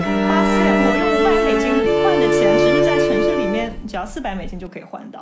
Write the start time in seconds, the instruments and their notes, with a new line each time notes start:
0.00 cello G3, viola D4, violin A#4 E5
0.93 cello A3, violin A4
1.40 viola C#4
1.84 cello D3, viola F4, violin D5